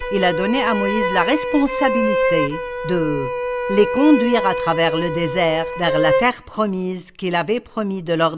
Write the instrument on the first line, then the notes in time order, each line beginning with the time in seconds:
violin
0.00 B4
1.66 C5
2.49 B4
5.83 C5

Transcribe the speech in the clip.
Il a donné à Moïse la responsabilité de les conduire à travers le désert vers la terre promise qu'il avait promis de leur